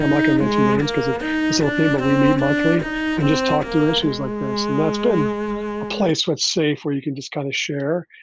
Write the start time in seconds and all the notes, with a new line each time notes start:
0.00 D#4
0.39 G#3
0.80 A#3
1.20 D#4
1.63 D4
1.99 C4
2.39 D4
2.82 D#4
3.21 C4
3.63 A#3
4.01 G#3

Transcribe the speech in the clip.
I'm not going to mention names because it's this whole thing, but we meet monthly and just talk through issues like this. And that's been a place that's safe where you can just kind of share